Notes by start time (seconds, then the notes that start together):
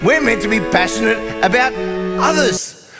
0.00 C#4 E4 G#4 C#5
0.44 B3
0.87 A3 A4
1.73 F#3 F#4 D#5